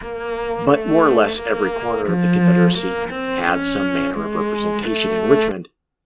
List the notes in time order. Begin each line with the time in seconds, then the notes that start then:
0.01 A#3
0.68 A3
1.36 A#3
2.07 F3
2.74 A#3
3.10 C4
3.46 C#4
4.14 G#3
4.85 A3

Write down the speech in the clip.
But more or less every corner of the Confederacy had some manner of representation in Richmond,